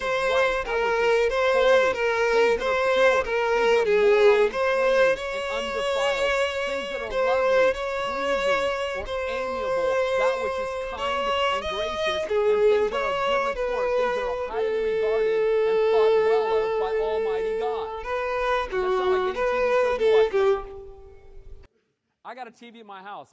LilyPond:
\new Staff \with { instrumentName = "violin" } { \time 4/4 \tempo 4 = 93 c''4 ais'4 c''4 ais'4 | c''4 ais'4 gis'4 c''4 | cis''2. c''4 | cis''2 c''2~ |
c''4 cis''4 dis''4 gis'4 | cis''4 b'4. a'4.~ | a'1 | b'4 fis'4 b'4 a'8 g'8 | }